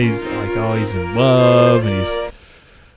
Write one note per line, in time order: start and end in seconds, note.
0.00 0.23 A#3
0.00 0.20 C#4
0.00 0.93 F4
0.00 1.38 A#4
0.20 0.46 C4
0.20 0.44 D#4
0.47 0.70 C#4
0.47 0.70 F4
0.70 0.90 C4
0.70 0.91 D#4
0.90 1.37 A#3
0.90 2.29 F4
0.90 1.36 A#4
1.36 1.83 A3
1.36 1.82 C5
1.36 1.81 C5
1.81 2.30 A#3
1.81 2.30 A#4
1.81 2.28 D5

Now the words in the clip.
He's like, oh, he's in love, and he's